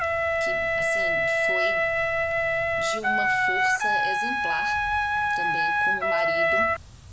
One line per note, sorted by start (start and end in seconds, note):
0.00 3.00 E5
3.03 3.78 F#5
3.79 6.01 G#5
6.01 6.76 E5